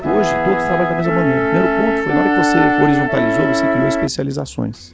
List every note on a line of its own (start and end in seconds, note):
0.00 1.03 E3
0.00 1.04 B3
0.00 1.02 G#4
0.00 2.03 E5
1.02 2.04 A3
1.02 2.07 C#4
1.02 4.07 A4
2.06 3.07 D4
2.06 3.08 D4
2.06 3.07 F#5
3.07 4.07 C#4
3.07 4.07 E4
3.07 4.07 E5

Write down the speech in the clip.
Hoje, todos trabalham da mesma maneira. Primeiro ponto foi na hora que você horizontalizou, você criou especializações.